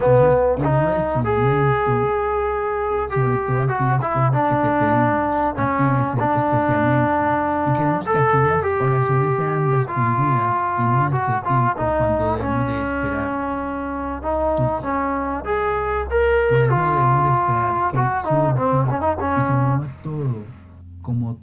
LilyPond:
\new Staff \with { instrumentName = "trombone" } { \time 4/4 \tempo 4 = 97 b4 dis'4 gis'2~ | gis'4 g'4 fis'8 e'8 d'4~ | d'4 cis'4 d'2~ | d'4 a'4 g'2 |
f'2 fis'8 f'8 dis'4 | cis'2. dis'4 | cis'4 gis'4 ais'4 f'4~ | f'4 fis'8 dis'8 c'8 cis'16 dis'16 cis'4 | }